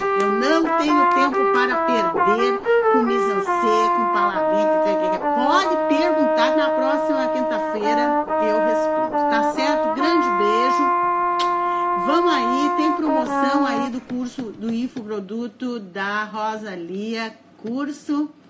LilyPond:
\new Staff \with { instrumentName = "trombone" } { \time 4/4 \tempo 4 = 138 g'4. e'8 f'4 g'4 | e'4 f'8 g'8 ais'8 a'8 g'4 | f'2 dis'2 | d'4 dis'2.~ |
dis'2 d'4 dis'4~ | dis'4 d'4 dis'4 f'4~ | f'1~ | f'2 dis'8 cis'4. | }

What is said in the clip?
Eu não tenho tempo para perder com misancê, com palavrinha. Pode perguntar na próxima quinta-feira eu respondo. Tá certo? Grande beijo. Vamos aí, tem promoção aí do curso do infoproduto da Rosalia, curso